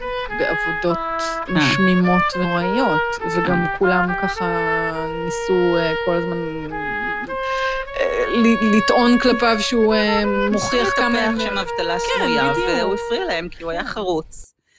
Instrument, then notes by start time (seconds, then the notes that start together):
oboe
0.00 B4
0.28 G#4
0.87 E4
1.47 C#5
2.03 D5
2.32 C5
2.60 A#4
3.19 A4
3.48 G4
3.82 F4
4.07 G4
4.35 A4
4.94 A#4
6.70 G#4
7.27 C5
7.86 C#5
9.89 B4
10.06 A4
10.22 B4
10.50 C#5
11.36 B4
11.65 A#4